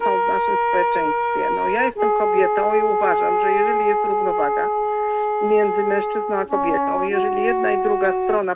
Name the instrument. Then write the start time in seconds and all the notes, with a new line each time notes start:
saxophone
0.00 A#4
1.95 G#4
6.45 C#4
7.09 F#4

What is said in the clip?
są w naszym społeczeństwie. No ja jestem kobietą i uważam, że jeżeli jest równowaga między mężczyzną a kobietą, jeżeli jedna i druga strona